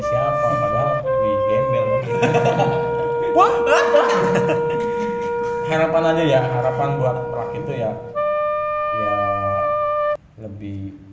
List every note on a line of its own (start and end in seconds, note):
0.00 1.02 D5
1.02 2.04 C5
2.05 8.13 A#4
8.13 10.16 D5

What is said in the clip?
siapa? Padahal di gembel kan gitu. Harapan aja ya. Harapan buat merak itu ya ya lebih